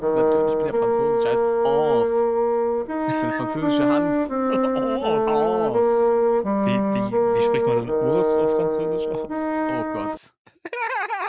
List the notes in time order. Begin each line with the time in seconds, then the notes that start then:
0.00 D#3
0.70 A#3
2.87 D#4
3.60 D4
4.29 C4
5.00 A3
5.71 A#3
6.43 G3
7.10 A#3
7.86 D#3
9.28 D#4